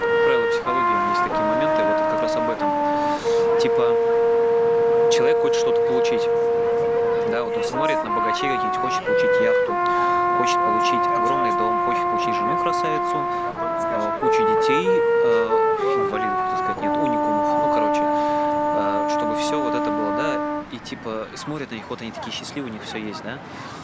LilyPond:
\new Staff \with { instrumentName = "trombone" } { \time 4/4 \tempo 4 = 93 ais'4 f'4 dis'2 | d'4 ais2.~ | ais1 | dis'8 f'8 fis'4 b'4 f'4~ |
f'1~ | f'4 e'4 a'4 ais'4 | a'8 g'8 fis'4 d'2~ | d'1 | }